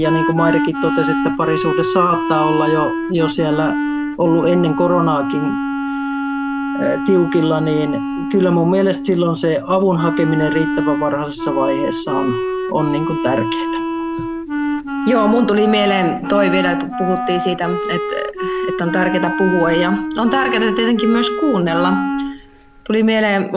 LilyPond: \new Staff \with { instrumentName = "clarinet" } { \time 4/4 \tempo 4 = 86 e'8 d'8 cis'4 fis'4 e'4~ | e'8 d'16 cis'16 d'4 cis'2~ | cis'1~ | cis'2~ cis'16 d'4.~ d'16~ |
d'16 e'4 fis'4 e'4.~ e'16~ | e'8. d'8 cis'4 b4 cis'8.~ | cis'16 b4 gis'4 fis'8. dis'4~ | dis'4 fis'4 gis'4 cis'4 | }